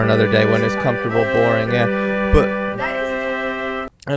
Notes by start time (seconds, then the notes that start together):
0.00 G3 G4 B4 D5
1.09 C4 C5 E5
1.66 G3 B4 D5
2.76 C4 C5 E5